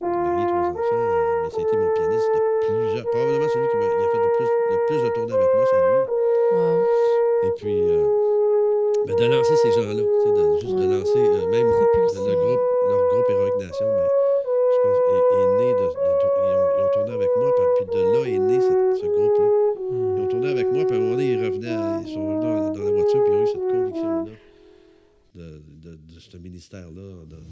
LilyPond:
\new Staff \with { instrumentName = "horn" } { \time 4/4 \tempo 4 = 79 f'4 ais'4 a'2 | ais'2. c''4 | ais'2 gis'2 | ais'4 gis'4 fis'8 gis'8 ais'4 |
b'2 cis''4 b'4~ | b'4 cis''4. b'4 ais'8 | fis'4 gis'4 fis'2~ | fis'8 e'8 dis'4 gis'4 fis'8 e'8 | }